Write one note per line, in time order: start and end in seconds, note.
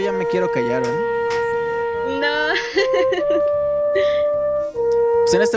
0.00 2.75 A#4
2.76 3.16 C5
3.17 4.74 D5
4.74 5.53 A#4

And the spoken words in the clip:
ya me quiero callar, ¿eh? No. Pues en este